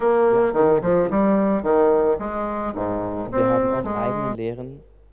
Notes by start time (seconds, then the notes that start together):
0.00 A#3
0.53 D#3
0.82 F3
1.10 G3
1.62 D#3
2.18 G#3
2.74 G#2
3.31 C4
3.83 G#3